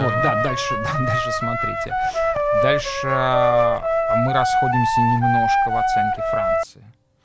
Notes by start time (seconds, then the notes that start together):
0.00 D#5
0.47 C#5
0.92 D#5
1.40 E5
1.89 F#5
2.13 E5
2.34 D5
2.83 C#5
3.31 D5
3.81 E5
4.27 F#5
4.72 A5
5.20 G5
5.68 F#5
6.17 E5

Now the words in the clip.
А, вот, да, дальше, да, дальше смотрите. Дальше мы расходимся немножко в оценке Франции.